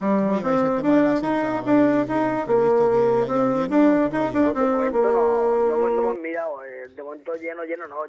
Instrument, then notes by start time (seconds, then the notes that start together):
bassoon
0.00 G3
0.42 C4
0.82 D4
1.21 D#4
1.65 D4
2.08 D#4
2.47 A#3
3.27 C4
3.69 D4
4.12 D#4
4.33 D4
4.53 C4
4.92 A#3